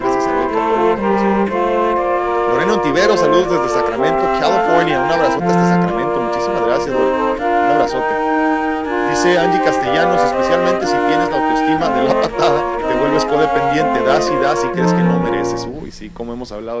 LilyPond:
<<
  \new Staff \with { instrumentName = "flute" } { \time 4/4 \tempo 4 = 122 c''1 | d''2 c''4 d''4 | e''4 f''4 g''4 f''4 | d''2 c''4 f''4 |
g''2 gis''4 g''4 | f''4 dis''4 f''4 g''4 | f''8 dis''8 cis''4 dis''4 f''4~ | f''8 dis''8 cis''4 c''8 ais'4. | }
  \new Staff \with { instrumentName = "saxophone" } { \time 4/4 g'4 a'4 ais'4 c''4~ | c''8 ais'4. c''4 ais'8 a'8 | g'4 a'4 ais'4 a'4 | ais'2 g'8 a'8 ais'4~ |
ais'2.~ ais'8 c''8 | d''4 c''4 ais'2 | c''4 ais'4. gis'4 ais'8 | c''4. ais'8 a'4 f'4 | }
  \new Staff \with { instrumentName = "saxophone" } { \time 4/4 e'4. f'8 g'4 f'4~ | f'1 | c'4. f'4 e'8 f'4~ | f'2 dis'4 f'4 |
dis'2 f'4 g'4~ | g'2 f'4 dis'4 | c'4 f'4 dis'4 cis'4 | c'8 f'4. dis'8 cis'4. | }
  \new Staff \with { instrumentName = "cello" } { \time 4/4 c'8 b8 a4 g4 a4 | ais2 a4 ais4~ | ais8 c'8 a8 d'8 ais8 c'8 f4 | ais2 c'4 d'4 |
dis'2 d'4 dis'4 | b4 c'4 d'4 dis'4 | a4 ais4 c'4 cis'4 | a4 ais4 f4 ais,4 | }
>>